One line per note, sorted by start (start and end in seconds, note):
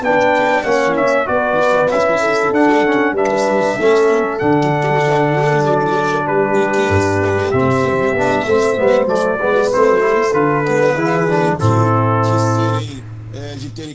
0.00 0.62 B3
0.00 0.64 D4
0.00 0.62 B4
0.00 0.63 G5
0.62 1.26 A#3
0.62 1.25 C#4
0.62 1.25 C#5
0.62 0.94 F#5
0.96 1.27 E5
1.25 1.91 B3
1.25 1.88 F#4
1.25 2.19 B4
1.25 1.89 D5
1.90 2.51 C#4
1.90 2.54 E4
1.90 2.52 E5
2.19 3.13 A4
2.51 3.11 D4
2.51 2.85 D4
2.51 3.15 F#5
2.85 3.16 C#4
3.11 3.74 G3
3.11 3.78 D4
3.11 3.76 B4
3.11 4.39 E5
3.76 4.40 A3
3.76 4.39 C#4
3.76 6.26 A4
4.39 5.66 D3
4.39 7.52 D4
4.39 5.64 F#5
5.65 6.26 F#3
5.65 6.27 D5
6.26 6.88 G3
6.26 8.46 G4
6.26 7.50 B4
6.88 7.51 G2
7.50 7.83 C3
7.50 8.15 C4
7.50 9.07 E5
7.84 8.13 C4
8.13 8.44 B3
8.13 8.47 D4
8.45 8.76 A3
8.45 8.76 C4
8.45 9.39 C5
8.76 9.06 G3
8.76 9.07 B3
9.06 9.37 F#3
9.06 9.38 A3
9.06 9.70 D5
9.39 9.72 G#3
9.39 9.71 B3
9.39 10.01 B4
9.71 10.33 A3
9.71 10.00 C4
9.71 10.33 C5
10.00 10.31 E4
10.00 10.95 A4
10.33 10.95 D3
10.33 10.64 F4
10.33 11.58 B4
10.64 10.95 B3
10.95 11.57 E3
10.95 11.28 E4
10.95 11.57 G#4
11.28 11.59 D4
11.59 12.86 A2
11.59 12.84 C4
11.59 12.84 E4
11.59 12.84 A4